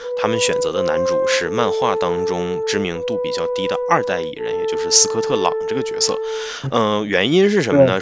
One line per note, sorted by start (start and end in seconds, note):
0.00 0.72 B4
0.72 1.42 C5
1.42 2.89 A4
2.91 4.37 B4
4.37 6.56 A4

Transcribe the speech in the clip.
他们选择的男主是漫画当中知名度比较低的二代蚁人，也就是斯科特·朗这个角色。嗯，原因是什么呢？